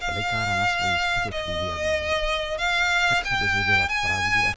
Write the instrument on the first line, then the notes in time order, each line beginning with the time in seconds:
violin
0.00 F5
1.31 D#5
2.58 F5
3.24 G5
3.89 G#5